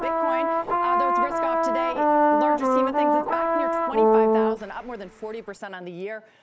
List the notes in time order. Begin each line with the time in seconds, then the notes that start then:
0.00 E4
0.69 F4
1.30 E4
1.96 D4
2.59 C4
2.92 D4
3.29 E4
3.92 A3